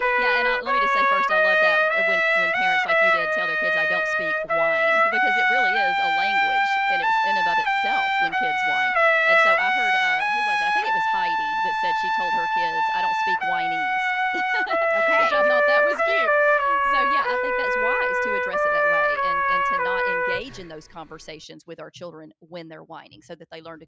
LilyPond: \new Staff \with { instrumentName = "trumpet" } { \time 4/4 \tempo 4 = 94 b'4 cis''4 dis''4 e''4 | fis''8 e''8 dis''2 e''4 | fis''4 g''2 a''4 | g''4 fis''4 e''4 fis''4 |
gis''4 a''2.~ | a''4 fis''2 e''4 | d''4 e''8 d''8 cis''4 b'4~ | b'4 d''4 cis''4 b'4 | }